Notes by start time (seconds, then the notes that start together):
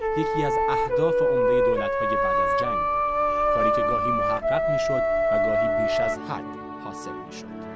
0.00 A4
0.89 B4
1.75 C#5
2.63 D5
4.41 E5